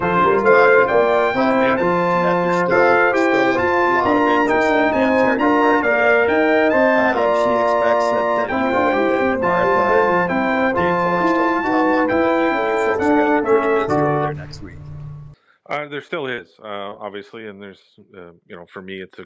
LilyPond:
<<
  \new Staff \with { instrumentName = "trumpet" } { \time 4/4 \tempo 4 = 134 c''4 f''4 g''2 | a''2 f''4 g''4 | a''4 ais''4 g''4 gis''4 | ais''4 f''4 g''4 a''4 |
ais''2. g''4~ | g''4 a''2 g''4 | a''2. g''4~ | g''4 fis''4 e''4 d''4 | }
  \new Staff \with { instrumentName = "horn" } { \time 4/4 a'8 ais'8 c''4 d''4 c''4~ | c''1~ | c''4 ais'2 c''4 | ais'4 d''4 dis''2 |
d''2. c''4~ | c''1~ | c''2 b'2 | a'1 | }
  \new Staff \with { instrumentName = "trombone" } { \time 4/4 f'2. e'4 | f'2 a'4 g'4 | f'2 dis'2 | f'4 ais'2 c''4 |
f'2. e'8 f'8 | g'4 f'2 e'4 | f'2 fis'4 e'4~ | e'4 d'4 cis'4 fis'4 | }
  \new Staff \with { instrumentName = "tuba" } { \time 4/4 f8 g8 a4 ais4 c'4 | f2 f'4 e'4 | f'4 d'4 dis'8 d'8 c'4 | d'4 ais4 dis'4 c'4 |
ais2. c'8 d'8 | e'8 c'8 f8 g8 a8 f8 c'4 | f4 e'4 dis'4 e'4 | cis'4 d'4 a4 d4 | }
>>